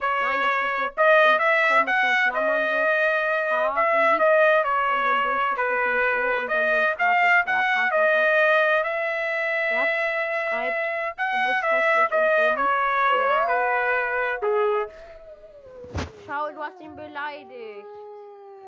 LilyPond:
\new Staff \with { instrumentName = "trumpet" } { \time 4/4 \tempo 4 = 129 cis''2 dis''4 e''4 | fis''4 dis''2. | e''4 dis''4 cis''2 | b'2 dis''4 f''4 |
fis''4 dis''2 e''4~ | e''1 | fis''4 e''4 dis''4 cis''4~ | cis''4 b'2 gis'4 | }